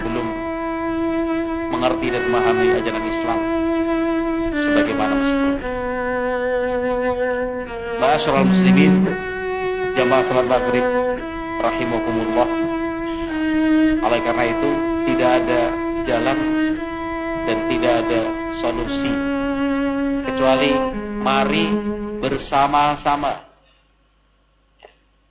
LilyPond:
\new Staff \with { instrumentName = "cello" } { \time 4/4 \tempo 4 = 86 e'2. fis'4 | e'2~ e'8 d'8 cis'4 | b2. ais4 | fis4 fis'2 b4 |
e'2. dis'4 | e'2. dis'4 | e'2. cis'4~ | cis'4 c'4 gis2 | }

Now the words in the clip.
belum mengerti dan memahami ajaran Islam sebagaimana mestinya. Ma'asyiral muslimin, jamaah salat maghrib rahimakumullah. Oleh karena itu tidak ada jalan dan tidak ada solusi kecuali mari bersama-sama.